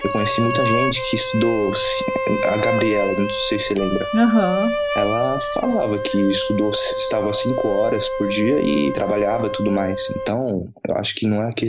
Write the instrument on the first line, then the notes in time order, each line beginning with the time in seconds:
violin
0.00 C#5
0.94 C5
3.78 D5
5.63 C5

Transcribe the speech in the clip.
Eu conheci muita gente que estudou, a Gabriela, não sei se você lembra. Uhum. Ela falava que estudou, estava cinco horas por dia e trabalhava tudo mais. Então, eu acho que não é